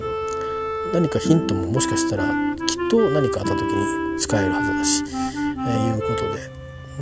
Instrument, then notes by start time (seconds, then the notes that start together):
clarinet
0.00 A4
1.73 E4
2.13 D4
2.56 E4
2.75 F4
2.95 G4
3.40 E4
4.26 D4
5.09 C4
5.32 D4
5.53 C4
5.97 A4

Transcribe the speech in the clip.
うん、何かヒントももしかしたらきっと何かあった時に使えるはずだし、えー、いうことで、